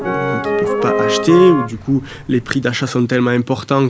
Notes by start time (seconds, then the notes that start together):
0.00 F#3 C#4 A#4 F#5
0.42 G#3 G#4 D#5
0.65 C4 C#5
0.78 A#3
0.85 C4 D#5
1.27 C#3 F4 C#5